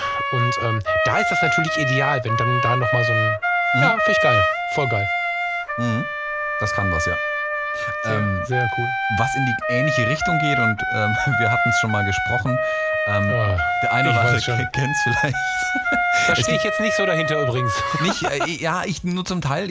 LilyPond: \new Staff \with { instrumentName = "trumpet" } { \time 4/4 \tempo 4 = 106 cis''4. dis''8 f''4 dis''4 | cis''4 dis''4 f''4 dis''4 | f''2 d''2~ | d''2. g''4~ |
g''4 dis''4 f''4 fis''4 | f''4 fis''4 dis''2 | f''4. fis''8 gis''4 fis''4 | f''4 dis''2 cis''4 | }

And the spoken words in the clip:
Und ähm, da ist das natürlich ideal, wenn dann da nochmal so ein, ja, finde ich geil, voll geil. Mhm. Das kann was, ja. Sehr, Ähm, sehr cool. was in die ähnliche Richtung geht und ähm, wir hatten es schon mal gesprochen. Ähm, Ah, der eine oder andere kennt es vielleicht. Da stehe ich jetzt nicht so dahinter übrigens. Nicht, äh, ja, ich nur zum Teil.